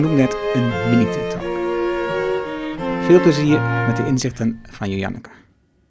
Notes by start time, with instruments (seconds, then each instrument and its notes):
0.00 double bass G#3, viola G#4, oboe C5, violin D#5
0.69 double bass F3, viola A4, violin F5
1.05 violin D#5
1.39 double bass A#3, viola F4, oboe A#4, violin C#5
2.08 double bass D#3, viola F#4
2.45 viola D#4
2.77 double bass F3, viola C4, oboe A4, violin C5
3.12 viola C#4
3.31 viola D#4
3.46 double bass A#2, viola C#4, oboe F4, violin A#4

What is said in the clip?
noemde het een mini-TED-talk. Veel plezier met de inzichten van Joanneke.